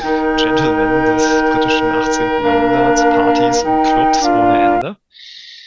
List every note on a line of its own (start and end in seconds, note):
0.00 2.42 D#3
0.00 2.40 D#4
0.00 4.82 A#4
0.00 2.40 G5
2.40 3.63 A#3
2.40 3.60 D4
2.40 3.62 F5
3.60 4.20 D#4
3.60 4.19 D#4
3.60 4.23 G5
4.19 4.79 D4
4.19 4.82 F4
4.19 4.82 F5